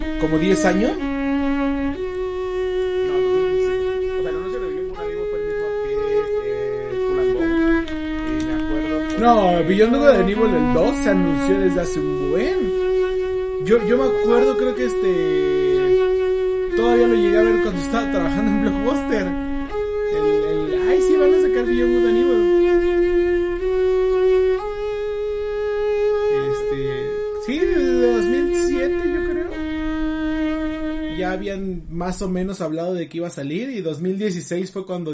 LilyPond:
\new Staff \with { instrumentName = "viola" } { \time 4/4 \tempo 4 = 61 dis'4 cis'4 fis'2~ | fis'4 gis'2 fis'8 e'8 | dis'2 ais8 b8 cis'4 | fis'2 gis'4 fis'4~ |
fis'4 f'4 cis'2 | gis'4 fis'4 f'2 | fis'4 gis'2. | f'2 dis'2 | }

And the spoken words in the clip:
como 10 años. No, 2017. O sea, el anuncio de Beyond Good and Evil fue el mismo que eh, Skull and Bones. Y me acuerdo... porque- No, Beyond Good and Evil el 2 se anunció desde hace un buen. Yo, yo me acuerdo, creo que este... Todavía lo llegué a ver cuando estaba trabajando en Blockbuster. El, el, ay, sí, van a sacar Beyond Good and Evil. Este, sí, desde 2007 yo creo. Ya habían más o menos hablado de que iba a salir y 2016 fue cuando